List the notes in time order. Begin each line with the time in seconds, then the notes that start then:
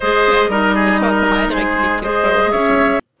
0.00 G#3 G#4 C5 D#5
0.48 G3 D#4 A#4
0.74 G#4
1.01 A#4
1.49 G#3 G#4 C5
2.01 G#4 C5 D#5
2.51 C#4 C#5 E5